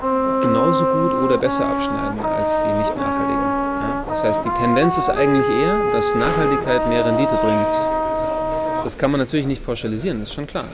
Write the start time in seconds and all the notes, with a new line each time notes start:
0.00 C4
1.42 C#4
2.22 D#4
2.95 C#4
4.08 D#4
4.45 F4
4.80 F#4
5.15 G#4
6.64 D#4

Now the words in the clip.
genauso gut oder besser abschneiden als die nicht nachhaltigen. Ja? Das heißt, die Tendenz ist eigentlich eher, dass Nachhaltigkeit mehr Rendite bringt. Das kann man natürlich nicht pauschalisieren, das ist schon klar.